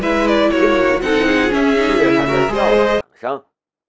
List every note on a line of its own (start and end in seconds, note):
0.00 0.50 G#3
0.00 1.01 E4
0.00 0.50 B4
0.00 0.27 E5
0.27 0.50 D5
0.50 1.01 A#3
0.50 1.02 F#4
0.50 1.00 C#5
1.01 1.51 C4
1.01 1.49 D#4
1.01 1.26 A4
1.01 1.52 F#5
1.26 2.26 G#4
1.49 1.74 C#4
1.49 2.02 C#4
1.49 2.53 E5
1.76 1.99 D#4
1.99 2.48 C#3
1.99 2.24 E4
2.27 2.48 F#4
2.27 2.52 A#4
2.48 2.98 G#3
2.48 2.98 G#4
2.48 3.01 C5
2.55 3.01 D#5